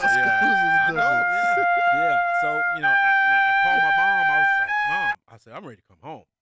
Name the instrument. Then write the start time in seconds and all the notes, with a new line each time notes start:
trumpet
0.00 G5
0.95 F5
2.82 G5
4.67 G#5